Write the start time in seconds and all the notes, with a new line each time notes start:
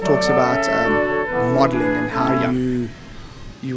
0.00 F#3 A3 A4 D5
0.23 B3
0.43 C#3 C#4 E5
0.68 A3
0.83 D3 F#4 D5
1.07 C#5
1.25 E3 B3 B4
1.48 C#4 A4
1.67 D4 G#4 B4
2.09 A2 C#4 E4 A4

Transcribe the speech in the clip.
talks about um, modeling and how Yeah. you you